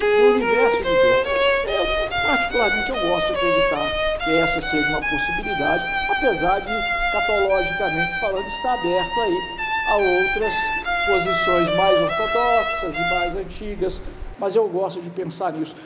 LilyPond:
\new Staff \with { instrumentName = "violin" } { \time 4/4 \tempo 4 = 144 gis'4 ais'4 c''4 cis''4 | dis''4 f''4 fis''4 dis''4 | cis''4 dis''4 f''4 fis''4 | gis''4 g''2. |
f''2 g''2 | ais''2. a''4 | g''4 a''4 f''4 e''4 | d''4 e''2 f''4 | }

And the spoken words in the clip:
do universo de Deus. Eu, particularmente, eu gosto de acreditar que essa seja uma possibilidade, apesar de, escatologicamente falando, estar aberto aí a outras posições mais ortodoxas e mais antigas, mas eu gosto de pensar nisso.